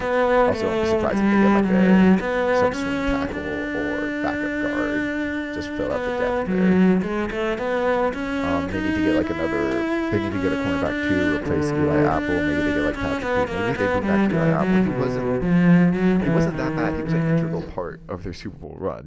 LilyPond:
\new Staff \with { instrumentName = "cello" } { \time 4/4 \tempo 4 = 109 b4 a4 g4 fis4 | b4 cis'4 d'2~ | d'2~ d'8. b4 fis16~ | fis8. gis8 a8 b4 cis'4 dis'16~ |
dis'8. e'2 cis'4 d'16~ | d'8. d4~ d16 d'4. cis'8 | b8 ais8 b8 g8 e8 fis8 b,4 | f4 fis8 e8 dis4 e4 | }